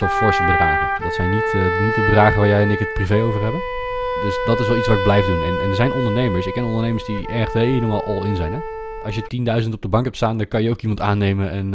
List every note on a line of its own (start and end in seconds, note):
0.00 1.00 G4
1.00 3.07 A4
3.09 7.22 B4
7.22 9.29 A4